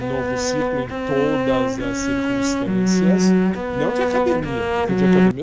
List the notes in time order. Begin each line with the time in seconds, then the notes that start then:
0.00 B3
0.89 C4
1.80 C#4
2.66 F#3
3.55 B3
4.43 A#3
4.88 F#3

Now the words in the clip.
novo ciclo em todas as circunstâncias. Não de academia, porque de academia